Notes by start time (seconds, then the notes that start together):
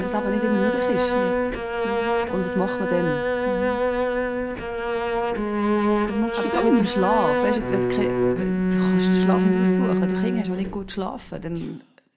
0.00 B3
1.54 A#3
2.27 B3
4.59 A#3
5.36 G#3
6.09 A#3
6.84 B3
7.60 B2
8.36 F#3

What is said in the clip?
das eben nicht immer möglich ist. Ja. Und was macht man dann? Was machst Aber du gerade denn? mit dem Schlaf, weißt du, wenn du, kein- du kannst den Schlaf nicht aussuchen. Wenn du Kinder hast, die nicht gut schlafen, dann,